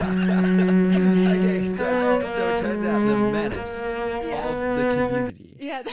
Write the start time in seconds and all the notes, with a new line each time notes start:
0.00 F#3
1.77 B3
2.21 A#3
2.62 G#3
3.55 A#3
4.42 B3